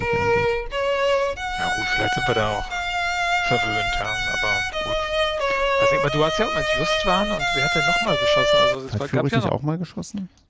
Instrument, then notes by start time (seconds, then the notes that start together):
violin
0.00 A#4
0.71 C#5
1.36 F#5
2.70 F5
4.04 F#5
4.72 D#5
5.39 C#5
6.06 D#5
7.39 F5
8.07 D5